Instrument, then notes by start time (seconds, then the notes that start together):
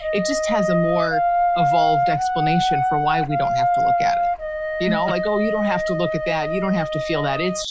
flute
0.00 D#5
1.09 F5
2.16 F#5
3.28 F5
4.37 D#5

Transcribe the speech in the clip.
It just has a more evolved explanation for why we don't have to look at it. You know, mm-hmm. like, oh, you don't have to look at that. You don't have to feel that. It's